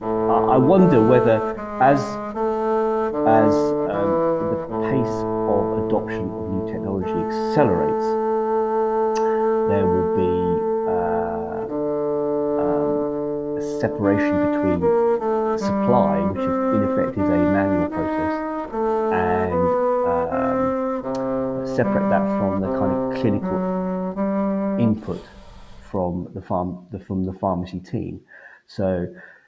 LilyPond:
\new Staff \with { instrumentName = "bassoon" } { \time 4/4 \tempo 4 = 77 a,4 a4 gis4 a4 | d4 e4 a,2~ | a,4 a2.~ | a2. d4~ |
d2 d'4 ais8 a8 | g4 c'4 d'4 dis'4 | a4 b4 c'4 c4 | g4 c4 fis4 g4 | }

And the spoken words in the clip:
I, I wonder whether as as um, the pace of adoption of new technology accelerates, there will be uh, um, a separation between supply, which in effect is a manual process, and um, separate that from the kind of clinical input from the pharmacy team.